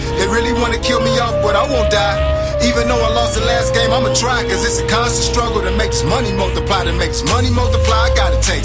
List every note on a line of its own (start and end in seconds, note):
0.02 0.81 A#4
0.81 1.23 C5
1.29 1.67 D5
1.67 2.52 D#5
2.52 3.36 D5
3.38 4.23 C5
4.26 7.62 A#4
7.62 8.42 C5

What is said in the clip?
They really wanna kill me off, but I won't die. Even though I lost the last game, I'ma try, cause it's a constant struggle to make this money multiply. To make this money multiply, I gotta take